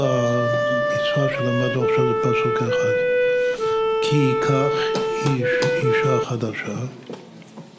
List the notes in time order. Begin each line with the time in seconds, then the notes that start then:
0.00 D5
1.32 C#5
1.79 A4
2.66 B4
3.57 A4
5.39 B4
5.82 A4